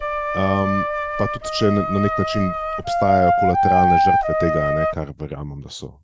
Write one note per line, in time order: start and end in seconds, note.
0.00 1.39 D5
1.41 2.82 D#5
2.84 3.52 F5
3.52 4.22 G5
4.22 4.93 D#5